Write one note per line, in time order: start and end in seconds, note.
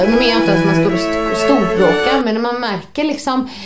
0.00 1.33 E4
0.00 0.45 E4
0.00 0.89 B4
0.00 0.88 G#5
0.45 0.89 E3
0.88 1.76 A3
0.88 1.80 C#5
0.88 1.76 E5
1.36 2.21 A4
1.76 1.99 D4
1.76 2.21 D5
1.76 2.20 F#5
2.03 2.21 C#4